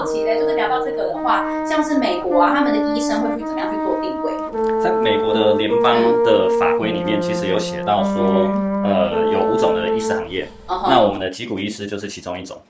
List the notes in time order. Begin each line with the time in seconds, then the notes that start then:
0.00 D#3
1.13 D#4
2.28 D4
3.38 D#4
4.52 A3
5.68 A#3
6.80 F3
7.95 G3
9.09 A3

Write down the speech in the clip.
就是聊到这个的话，像是美国啊，他们的医生会去怎么样去做定位？在美国的联邦的法规里面，其实有写到说，嗯、呃，有五种的医师行业，嗯、那我们的脊骨医师就是其中一种。